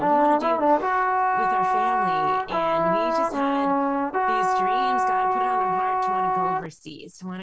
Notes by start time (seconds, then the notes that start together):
0.00 D4
0.41 E4
0.59 D4
0.81 F#4
2.52 E4
3.31 C#4
4.13 F#4